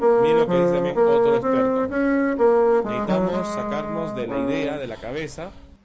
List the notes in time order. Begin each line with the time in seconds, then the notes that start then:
0.00 A#3
0.46 F3
0.94 A#3
1.41 C4
1.89 C#4
2.37 A#3
2.83 G#3
3.07 F#3
3.31 G#3
4.28 C#3